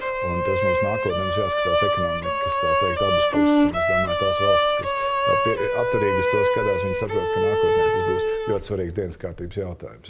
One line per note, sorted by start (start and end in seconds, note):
0.00 1.09 C5
1.09 2.22 D5
2.22 2.96 C#5
2.96 3.33 D5
3.33 3.70 D4
3.73 4.07 E5
4.07 4.82 D5
4.83 5.56 C#5
5.56 7.06 B4
7.08 8.58 A4